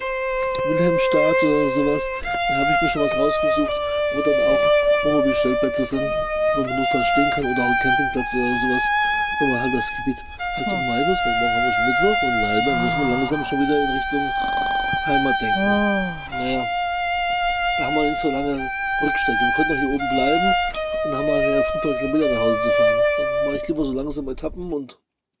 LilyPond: \new Staff \with { instrumentName = "violin" } { \time 4/4 \tempo 4 = 81 c''2. f''4 | dis''4 d''2. | dis''4 f''4 g''4 gis''4~ | gis''2 f''2~ |
f''2 g''2~ | g''2 f''2~ | f''4 g''2 f''4 | dis''2 d''2 | }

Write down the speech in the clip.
Wilhelmstadt oder sowas. Da habe ich mir schon was rausgesucht, wo dann auch Wohnmobilstellplätze sind, wo man notfalls stehen kann oder auch ein Campingplatz oder sowas, wenn man halt das Gebiet halt ummeiden muss, weil morgen haben wir schon Mittwoch und leider müssen wir langsam schon wieder in Richtung Heimat denken. Naja, da haben wir nicht so lange Rückstrecke. Wir können noch hier oben bleiben und haben wir ja 500 Kilometer nach Hause zu fahren. Dann mache ich lieber so langsam Etappen und